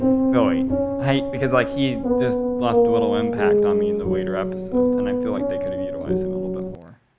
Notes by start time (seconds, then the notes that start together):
0.00 C4
0.69 C#4
2.03 B3
2.70 A#3
3.36 G#3
4.04 F#3
4.72 B3
5.37 C#4
6.07 F#3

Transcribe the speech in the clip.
really, I because like he just left a little impact on me in the later episodes, and I feel like they could have utilized him a little bit more.